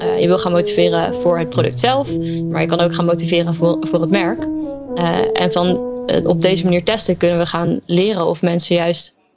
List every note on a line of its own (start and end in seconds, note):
0.00 0.51 A3
0.53 0.76 G#3
0.76 1.01 A3
1.06 1.53 B3
1.53 2.05 B2
2.06 3.59 E3
3.59 4.10 D#4
4.10 4.35 E4
4.37 4.62 D#4
4.62 4.87 C#4
4.87 5.13 B3
5.13 5.64 A3
5.66 6.17 B3
6.19 6.70 E3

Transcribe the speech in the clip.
je wil gaan motiveren voor het product zelf, maar je kan ook gaan motiveren voor, voor het merk. en van het op deze manier testen kunnen we gaan leren of mensen juist